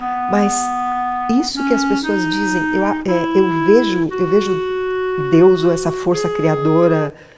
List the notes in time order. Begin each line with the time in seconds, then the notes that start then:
0.00 B3
1.53 C#4
2.02 D#4
3.05 E4
4.07 F#4
6.10 G#4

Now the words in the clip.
Mas isso que as pessoas dizem, eu, é, eu, vejo, eu vejo Deus ou essa força criadora